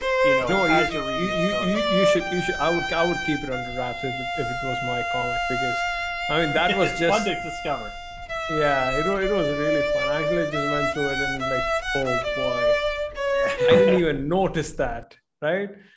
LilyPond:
\new Staff \with { instrumentName = "violin" } { \time 4/4 \tempo 4 = 137 c''4 f''4 dis''2 | d''4 g''2. | f''1~ | f''1~ |
f''2. e''4~ | e''4 d''2. | e''4 fis''4 e''4 fis''8 e''8 | d''2 cis''4 b'4 | }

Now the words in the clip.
you know no, you, you, you, you should you should I would I would keep it under wraps if it, if it was my comic because I mean that was just fun to discover. Yeah, it it was really fun. I actually just went through it and then like oh boy, I didn't even notice that right